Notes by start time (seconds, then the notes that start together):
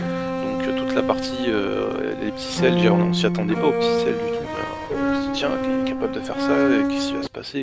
0.00 C4
2.57 F3
3.53 A#3
4.44 D#4
4.93 C#4
5.39 C4
6.31 C#4